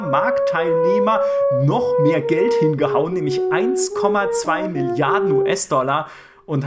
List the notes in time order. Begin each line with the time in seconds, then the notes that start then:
0.00 C#5
0.55 B4
1.10 C#5
1.69 B4
2.21 A#4
2.78 G#4
3.08 F#4
3.90 G#4
4.20 A#4
4.44 D#4
4.74 F4
5.05 G4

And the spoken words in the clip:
Marktteilnehmer noch mehr Geld hingehauen, nämlich 1,2 Milliarden US-Dollar und